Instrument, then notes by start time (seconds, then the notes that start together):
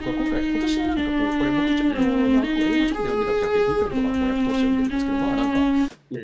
viola
0.00 D#4
0.96 D4
1.94 C4
2.43 D#4
2.94 G#4
3.91 C4
4.90 C#4